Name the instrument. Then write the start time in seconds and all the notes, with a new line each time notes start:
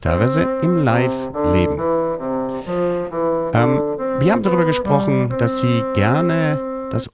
bassoon
0.04 C4
0.86 C3
1.32 D3
1.76 E3
2.17 C3
2.66 F3
3.10 E3
3.53 D3
3.97 C4
4.43 B3
4.83 G3
5.29 C4